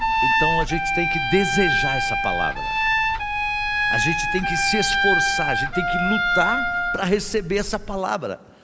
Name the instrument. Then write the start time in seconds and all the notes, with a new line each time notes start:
oboe
0.00 A5
0.68 G5
2.55 A5
3.19 G#5
4.42 G5
5.72 F5